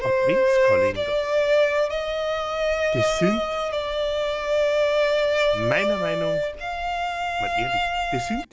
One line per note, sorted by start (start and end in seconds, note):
0.00 0.94 C5
0.95 1.89 D5
1.89 3.72 D#5
3.72 6.53 D5
6.60 8.45 F5